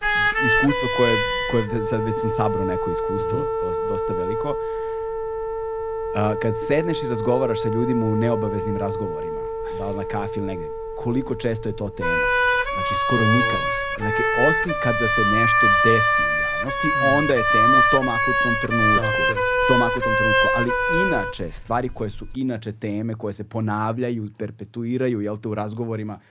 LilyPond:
\new Staff \with { instrumentName = "oboe" } { \time 4/4 \tempo 4 = 90 gis'8 a'8 b'4. a'4.~ | a'1~ | a'1~ | a'1~ |
a'2 b'4 cis''4~ | cis''4 a'4 d''2~ | d''4 cis''4 d''4 cis''4 | d''8 c''8 b'4 c''4 b'4 | }